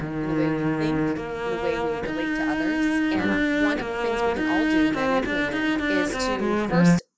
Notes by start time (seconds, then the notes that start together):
0.00 D#3
1.16 A#3
2.06 D#4
3.19 D4
3.80 A#3
4.36 D#4
4.93 C4
5.25 D4
5.52 D#4
5.79 D4
6.12 C4
6.39 G#3
6.71 F3